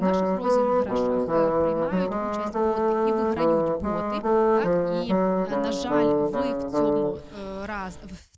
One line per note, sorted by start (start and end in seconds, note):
0.00 0.41 F#3
0.41 0.83 B3
0.87 1.27 B2
1.27 1.90 E3
1.91 2.09 F#3
2.09 2.51 G#3
2.53 3.35 A3
3.35 3.77 E3
3.82 4.22 G#3
4.22 4.62 A3
4.62 5.04 F3
5.08 5.49 F#3
5.49 5.88 C#3
5.88 6.30 D3
6.31 6.71 C#3
6.71 7.13 D3